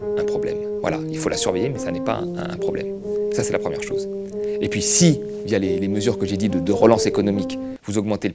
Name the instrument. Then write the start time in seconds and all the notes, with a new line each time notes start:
tuba
0.00 G#3
0.84 D#3
1.29 A#3
1.74 C4
2.16 F3
2.57 G3
3.02 G#3
3.88 G3
4.30 G#3
5.64 G3
6.49 C4
6.69 A#3
6.93 A3
7.09 G3
7.20 F3
7.33 C4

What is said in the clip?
un problème. Voilà, il faut la surveiller, mais ça n'est pas un, problème. Ça, c'est la première chose. Et puis si, via les, mesures que j'ai dit de relance économique, vous augmentez le